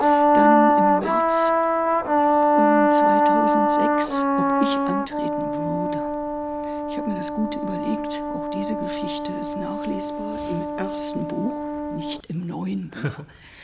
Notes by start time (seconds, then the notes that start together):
0.00 D4
1.03 E4
2.05 D4
4.08 C#4
5.08 D4